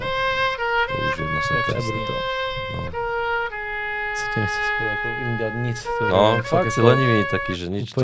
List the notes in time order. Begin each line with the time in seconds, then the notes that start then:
0.00 C5
0.57 A#4
0.87 C5
1.17 C#5
1.73 C5
2.93 A#4
3.50 G#4
5.85 A#4
6.13 C5
6.43 C#5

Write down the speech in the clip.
No. To už je To je brutál. No, Se ti nechce skoro jako jiný dělat nic. To no je fakt si jako lenivý taký, že nič to...